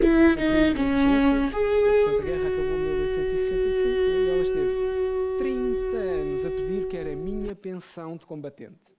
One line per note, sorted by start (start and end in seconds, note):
0.02 0.37 E4
0.37 0.74 D#4
0.76 1.51 C#4
1.52 2.22 G#4
2.22 7.47 F#4